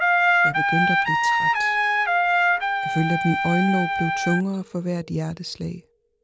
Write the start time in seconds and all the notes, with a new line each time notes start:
0.00 F5
0.54 G5
1.05 A#5
1.54 G#5
2.06 F5
2.61 G5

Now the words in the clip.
Jeg begyndte at blive træt. Jeg følte, at min øjenlåg blev tungere for hvert hjerteslag.